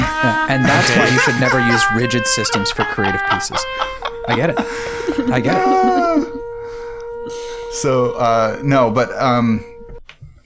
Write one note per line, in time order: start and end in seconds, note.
0.00 0.48 D#4
0.50 1.50 G#4
1.50 2.00 G4
2.00 2.48 C5
2.48 2.73 A#4
2.75 2.96 G#4
2.96 3.46 G4
3.52 4.00 C5
4.00 9.98 A#4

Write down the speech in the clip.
Yeah, and that's why you should never use rigid systems for creative pieces. I get it. I get it. So uh, no, but um,